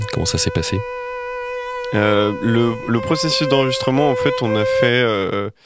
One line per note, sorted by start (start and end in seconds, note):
0.00 2.92 B4
2.95 3.93 C5
3.93 4.43 B4
4.44 4.90 C5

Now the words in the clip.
Comment ça s'est passé? Euh, le, le, processus d'enregistrement, en fait, on a fait